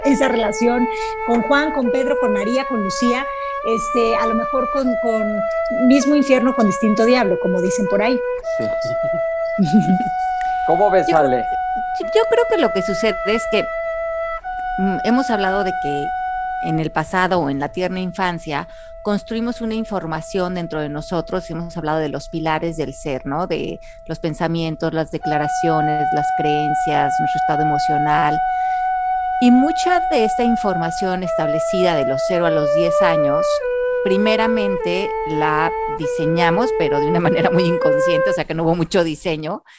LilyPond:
\new Staff \with { instrumentName = "flute" } { \time 4/4 \tempo 4 = 50 a'4. b'8 cis''4 d''4 | e''4 cis''4 b'4 e''4 | fis''2 e''2 | fis''2 e''2~ |
e''1~ | e''4 fis''2.~ | fis''2 e''4 d''4 | b'4 a'4 b'8 a'8 b'8 c''8 | }